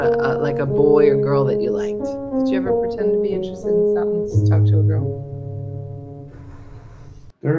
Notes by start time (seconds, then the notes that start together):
0.00 A#3
0.68 G#3
1.99 C#4
2.31 C4
2.66 A#3
2.97 G#3
3.32 F#3
3.62 G#3
4.33 G#2
4.98 C#3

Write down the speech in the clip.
a, a like a boy or girl that you liked? Did you ever pretend to be interested in something to talk to a girl? There